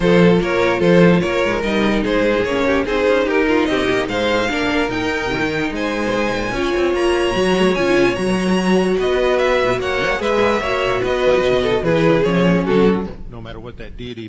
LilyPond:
<<
  \new Staff \with { instrumentName = "violin" } { \time 4/4 \tempo 4 = 147 c''4 cis''4 c''4 cis''4 | dis''4 c''4 cis''4 c''4 | ais'4 dis''4 f''2 | g''2 gis''2~ |
gis''4 ais''2 gis''4 | ais''2 dis''4 e''4 | fis''4 e''2 dis''4~ | dis''4 b'4 cis''4 a'4 | }
  \new Staff \with { instrumentName = "violin" } { \time 4/4 a'4 ais'4 a'4 ais'4~ | ais'4 gis'4. g'8 gis'4 | g'8 f'8 g'4 c''4 ais'4~ | ais'2 c''2 |
cis''1~ | cis''2 b'2 | cis''4 b'4 cis''4 b'4~ | b'8 a'8 gis'2 fis'4 | }
  \new Staff \with { instrumentName = "viola" } { \time 4/4 f'1 | dis'2 cis'4 dis'4~ | dis'2. d'4 | dis'1 |
f'2 fis'4 f'4 | fis'1~ | fis'4 gis'4 fis'2~ | fis'4 e'4 cis'2 | }
  \new Staff \with { instrumentName = "cello" } { \time 4/4 f4 ais4 f4 ais8 gis8 | g4 gis4 ais4 c'8 cis'8 | dis'4 c'8 ais8 gis4 ais4 | dis'4 dis4 gis2 |
cis'8 c'8 ais4 fis4 cis'4 | fis2 b2 | ais4 gis4 ais4 b4 | b,4 e4 f4 fis4 | }
>>